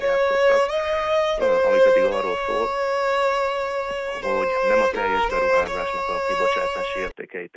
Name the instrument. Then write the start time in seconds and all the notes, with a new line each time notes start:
violin
0.00 C#5
0.68 D#5
1.40 C5
2.11 C#5
4.22 C5
4.95 A#4
5.30 C5
5.67 C#5